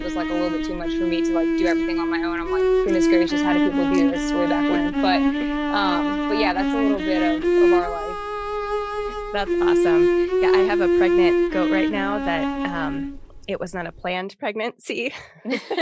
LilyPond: \new Staff \with { instrumentName = "viola" } { \time 4/4 \tempo 4 = 146 dis'2 e'2~ | e'2 fis'4 e'4 | d'4 cis'4 d'2 | cis'4 d'2. |
cis'4 dis'4 f'4 gis'4~ | gis'2. f'4~ | f'4 fis'4 f'2 | dis'4 cis'2. | }